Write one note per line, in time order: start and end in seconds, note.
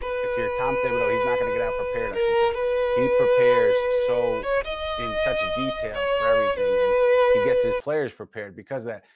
0.01 2.13 B4
2.13 2.54 A#4
2.54 4.43 B4
4.43 4.64 C#5
4.64 5.91 D#5
5.94 6.56 C#5
6.56 7.80 B4